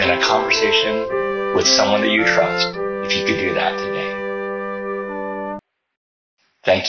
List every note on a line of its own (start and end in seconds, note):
0.00 0.25 C4
0.00 1.08 E4
0.00 0.55 G4
0.00 1.09 C5
0.25 0.52 B3
0.53 1.08 A3
0.53 0.81 A4
0.81 1.35 C5
1.08 1.63 G3
1.08 2.17 G4
1.08 1.61 D5
1.35 1.62 B4
1.61 2.17 C4
1.61 2.18 C5
1.61 1.89 E5
1.92 2.06 D5
2.07 2.17 E5
2.17 2.73 F3
2.17 2.72 A4
2.17 2.45 D5
2.17 2.71 F5
2.45 2.72 C5
2.72 5.59 G3
2.72 5.07 G4
2.72 5.59 B4
2.72 5.59 D5
5.07 5.59 D4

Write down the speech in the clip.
in a conversation with someone that you trust, if you could do that today. Thank